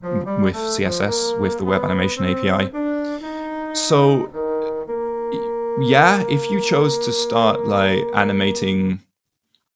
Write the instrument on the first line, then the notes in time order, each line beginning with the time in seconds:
bassoon
0.02 F3
0.25 G3
0.52 A3
0.83 F3
1.05 A#3
1.64 B3
2.15 C4
2.72 D4
3.20 D#4
4.32 D#3
4.86 A#3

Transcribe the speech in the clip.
with CSS with the web animation API. So yeah, if you chose to start like animating,